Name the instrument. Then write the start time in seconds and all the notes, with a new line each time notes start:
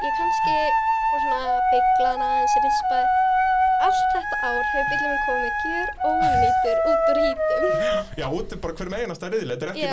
flute
0.00 A5
1.43 F#5
2.14 G#5
2.81 F#5
4.20 G#5
5.97 F#5
6.65 E5
7.35 D#5